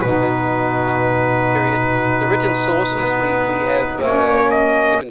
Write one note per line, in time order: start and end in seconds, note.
0.00 2.99 B2
0.00 4.03 D#4
0.00 5.01 F#4
0.00 4.00 B4
2.99 3.99 B3
4.02 5.01 A#3
4.02 5.01 C#4
4.02 4.50 C#5
4.50 5.00 D#5